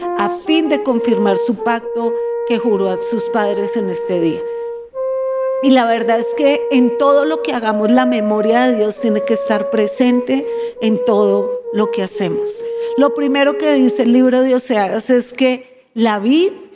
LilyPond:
\new Staff \with { instrumentName = "horn" } { \time 4/4 \tempo 4 = 134 f'4 g'8 gis'8 ais'4. a'8 | ais'1~ | ais'2. c''4~ | c''4 ais'2.~ |
ais'4 dis''2. | cis''2~ cis''16 b'8. ais'4 | b'2 ais'4 gis'4 | ais'2 gis'2 | }